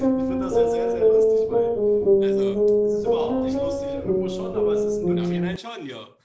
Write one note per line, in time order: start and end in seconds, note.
0.00 0.50 C4
0.51 0.99 A#3
0.99 1.49 A3
1.51 1.75 A#3
1.75 2.01 G#3
2.04 2.53 G3
2.53 3.04 G#3
3.05 3.28 A#3
3.28 3.52 C4
3.52 4.03 C#4
4.05 4.54 F#3
4.54 5.02 G#3
5.02 5.53 F3